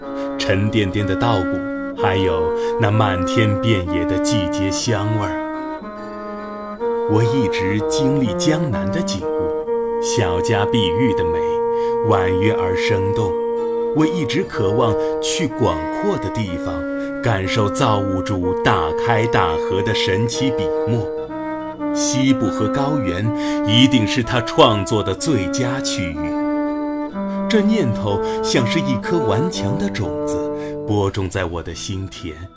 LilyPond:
\new Staff \with { instrumentName = "bassoon" } { \time 4/4 \tempo 4 = 62 cis4 cis'4 ais4 c'4 | d'4 dis'4 gis4 ais4 | dis8 f8 g8 dis8 ais2~ | ais2. dis4 |
dis'4 cis'4 c'4 ais4~ | ais4 dis4 dis'8 d'8 c'4 | d'4 e'4 cis'4 d'4 | g4 a8 g8 a8 g,8 d4 | }